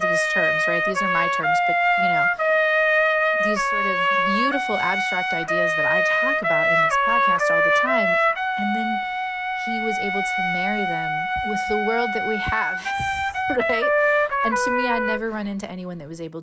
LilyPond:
\new Staff \with { instrumentName = "trumpet" } { \time 4/4 \tempo 4 = 126 dis''2 cis''4 f''4~ | f''4 dis''2~ dis''8 cis''8~ | cis''4. fis''2 dis''8~ | dis''4. e''4 cis''4 d''8~ |
d''8 e''4 fis''2~ fis''8~ | fis''1~ | fis''2. g''4 | fis''8 e''8 d''4 cis''8 b'4. | }